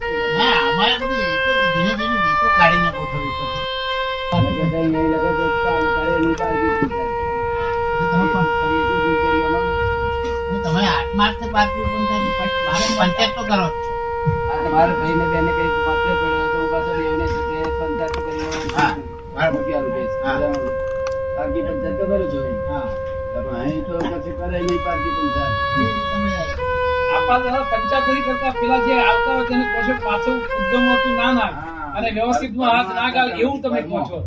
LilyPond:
\new Staff \with { instrumentName = "oboe" } { \time 4/4 \tempo 4 = 61 ais'4 c''4 d''4 c''4~ | c''4 ais'4. a'8 ais'4~ | ais'2.~ ais'8. c''16~ | c''4.~ c''16 ais'2~ ais'16~ |
ais'2.~ ais'8. c''16~ | c''1~ | c''4 cis''2 b'4 | cis''4 ais'4 gis'8 ais'8 c''4 | }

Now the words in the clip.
શું અમારે બધી ઝીણી રીતો કાઢીને ગોઠવવી પડશે. લખે છે અહીં લખે છે પાર ને તારે પાર કીધું છે. તમે પણ કરીએ છીએ ભૂલ કરી? અને તમે આત્માર્થે પાત્રી પણ કરી પંચાયત તો કરો જ છો. આ તમારા ભાઈને બેને કઈ મતભેદ પડ્યો હોય તો હું પાછો દેવને છે તે પંચાયત કરીને. મૂક્યાનું કે. પારકી પંચાયત તો કરું છું. હા. પણ અહીં તો કશું કરે નહીં પારકી પંચાયત. તમે આપા પંચાયત કરતા. પેલા જે આવતા હોય તેને કહો છો કે માથું ઉદ્ગમ હતું ના અને વ્યવસ્થિત હાથ ના ગાળ એવું તમે કહો છો.